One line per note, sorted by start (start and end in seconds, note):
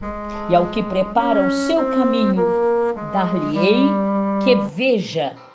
0.01 1.16 G#3
1.16 1.75 C#4
1.76 2.35 C4
2.35 2.94 A#3
2.95 3.53 G#3
3.53 4.69 G3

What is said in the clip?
E ao que prepara o seu caminho, dar-lhe-ei que veja